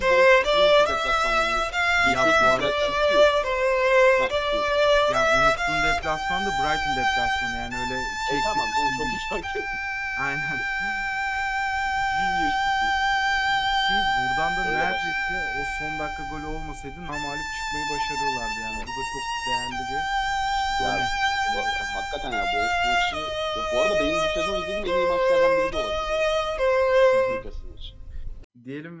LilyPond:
\new Staff \with { instrumentName = "violin" } { \time 4/4 \tempo 4 = 70 c''8 d''8 e''4 f''8 e''8 d''4 | c''4 d''4 e''8 f''8 g''4~ | g''4 a''2 g''4~ | g''1~ |
g''1 | a''2 ais''4 g''4~ | g''2 f''4 dis''4~ | dis''4 c''4 dis''4 c''4 | }